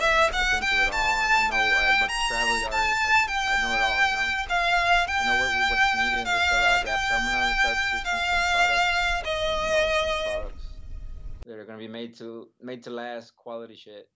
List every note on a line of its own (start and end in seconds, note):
0.00 0.30 E5
0.32 0.60 F#5
0.60 0.90 G5
0.92 1.51 A5
1.51 2.08 G5
2.08 2.67 A#5
2.71 3.27 A5
3.27 4.46 G5
4.49 5.07 F5
5.07 6.24 G5
6.24 6.84 F5
6.86 8.04 G5
8.04 9.23 F5
9.24 10.43 D#5